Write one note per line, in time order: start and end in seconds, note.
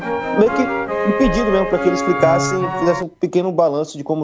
0.00 0.19 A#3
0.00 0.22 C#4
0.00 0.45 A#4
0.00 0.43 G5
0.19 0.41 C4
0.19 0.44 D#4
0.44 0.87 C#4
0.44 0.66 F4
0.44 0.66 G#4
0.44 0.87 F5
0.66 0.87 G4
0.66 0.87 A#4
0.87 1.73 G#3
0.87 2.59 G#4
0.87 1.73 C5
0.87 1.73 D#5
1.73 2.17 C#4
1.73 3.02 C#5
1.73 2.59 F5
2.19 2.62 C#3
2.61 3.02 F#3
2.61 2.81 F#4
2.61 3.02 A#5
2.81 3.02 F4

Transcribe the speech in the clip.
meio que um pedido mesmo para que eles explicassem, fizessem um pequeno balanço de como